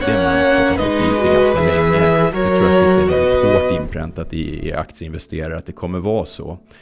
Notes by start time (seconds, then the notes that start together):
0.00 A#3 C#4 C#5 F#5
0.75 G#3 D#4 B4 D#5
1.17 F#4
1.54 E3 G#4 E5
2.31 F#3 F#4 A#4 C#5
3.07 B2 B4 D#5